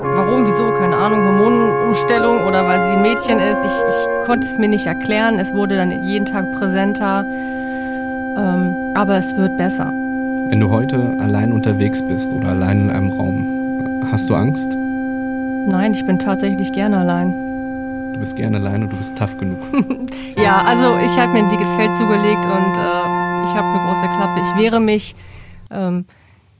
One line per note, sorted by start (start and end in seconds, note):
0.00 2.15 C#3
0.00 4.29 F4
0.00 3.21 G#4
0.00 2.15 C#5
2.15 3.24 C#4
2.15 3.22 F5
3.22 3.75 C4
3.22 4.29 C#5
3.22 20.36 G5
3.75 4.29 A#3
4.29 20.38 C4
4.29 20.37 E4
4.29 24.66 C5
20.36 24.67 F3
20.36 24.65 F4
20.36 24.65 A5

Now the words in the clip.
Warum, wieso, keine Ahnung, Hormonumstellung oder weil sie ein Mädchen ist. Ich, ich konnte es mir nicht erklären. Es wurde dann jeden Tag präsenter. Ähm, aber es wird besser. Wenn du heute allein unterwegs bist oder allein in einem Raum, hast du Angst? Nein, ich bin tatsächlich gerne allein. Du bist gerne allein und du bist tough genug. Das ja, also ich habe mir ein dickes Feld zugelegt und äh, ich habe eine große Klappe. Ich wehre mich. Ähm,